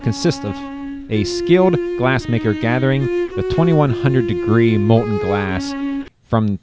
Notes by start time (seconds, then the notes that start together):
0.00 C#4
1.14 F4
2.20 D#4
3.00 F4
3.30 F#4
3.88 F4
4.95 G#4
5.47 C#4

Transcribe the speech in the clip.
consists of a skilled glassmaker gathering the 2100 degree molten glass from